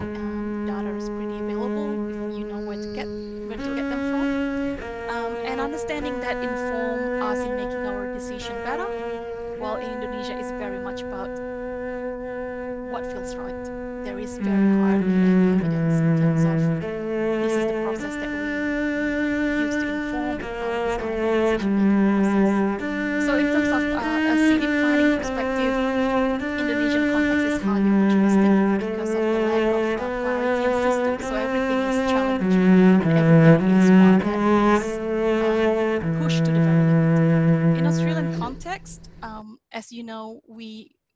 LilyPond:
\new Staff \with { instrumentName = "cello" } { \time 4/4 \tempo 4 = 50 gis2. cis'4 | ais4 b2 ais4 | b1 | g8 fis8 e4 a4 d'4~ |
d'4 ais8 a8 g4 d'4 | dis'8 d'8 c'4 d'4 g4 | a4 b4 c'4 fis8 e8 | fis8 gis8 a4 e2 | }